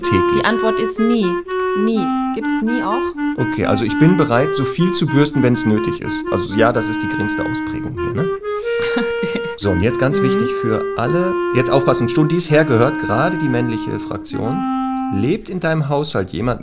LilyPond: \new Staff \with { instrumentName = "clarinet" } { \time 4/4 \tempo 4 = 125 f'4 fis'4 gis'8 f'8 fis'4 | c'4 d'8 dis'8 f'8 d'8 dis'8 c'8 | d'4 g'4 f'8 dis'8 d'8 dis'8 | f'8 dis'8 f'8 d'8 dis'2~ |
dis'8 f'8 g'8 gis'8 ais'2 | dis'8 f'8 g'2 f'4~ | f'2 dis'2~ | dis'4.~ dis'16 cis'16 c'2 | }